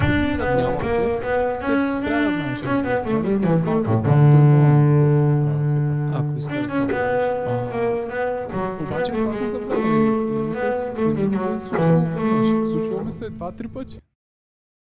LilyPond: \new Staff \with { instrumentName = "double bass" } { \time 4/4 \tempo 4 = 148 d'4 b4 ais4 b4 | cis'4 d'4. cis'8 b8 a8 | g8 e8 a8 a,8 d2~ | d1 |
d'8 cis'8 b2 ais4 | b4 fis4 b8 a8 gis4 | a2 b4 a8 g8 | fis4 e4 a2 | }